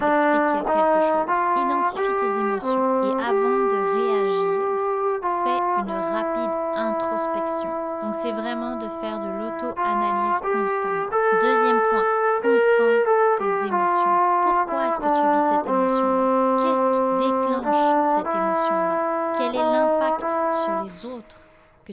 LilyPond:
\new Staff \with { instrumentName = "trombone" } { \time 4/4 \tempo 4 = 92 d'4 dis'4 f'4 g'4 | c'4 g'2. | f'4 e'2.~ | e'2. f'4 |
g'4 a'2 ais'4 | a'8 g'8 f'4. e'8 d'4 | c'2. d'4 | e'2 dis'4 e'4 | }